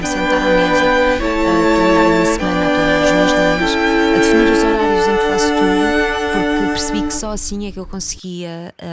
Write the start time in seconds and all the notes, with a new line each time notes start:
0.00 B3 D4 B4 G5
1.19 A3 E4 C#5 A5
2.38 B3 D4 D5 G5
3.58 C#4 E4 A4
4.78 D4 F#5